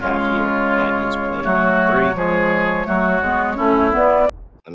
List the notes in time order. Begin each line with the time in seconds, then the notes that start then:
0.00 C#3 G#3 F4 C#5
1.43 F#3 A3 F#4
2.14 F3 G#3 G#4
2.85 F#3 A3 F#4
3.21 G#3 B3
3.55 A3 C#4 E4
3.91 B3 D5